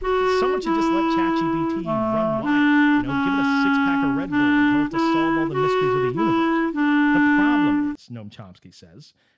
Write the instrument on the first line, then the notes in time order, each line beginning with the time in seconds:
clarinet
0.01 F#4
0.62 E4
1.84 A3
2.43 D4
3.04 C#4
4.28 D4
4.90 E4
5.50 F#4
6.14 E4
6.73 D4